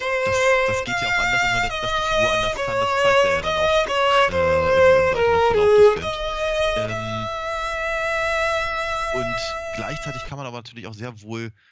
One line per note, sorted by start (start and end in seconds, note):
0.00 0.86 C5
0.86 1.69 F5
1.69 2.55 D#5
2.56 3.42 C#5
3.43 3.86 D#5
3.88 4.31 C#5
4.31 5.14 C5
5.14 5.54 A#4
5.54 5.96 G#4
6.02 6.87 D#5
6.88 10.29 E5